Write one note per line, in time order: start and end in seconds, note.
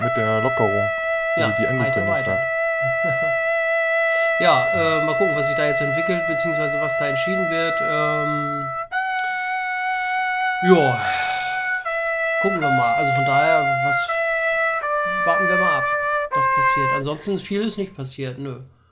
0.00 8.89 E5
8.91 11.84 F#5
11.84 12.58 E5
12.60 14.07 F5
14.07 14.81 E5
14.82 16.30 D5
16.31 17.05 C5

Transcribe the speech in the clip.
mit der Lockerung, Ja, sie die angekündigt weiter, hat. Ja, äh, mal gucken, was sich da jetzt entwickelt, beziehungsweise was da entschieden wird. Ähm, ja, gucken wir mal. Also von daher, was warten wir mal ab, was passiert. Ansonsten viel ist nicht passiert, nö.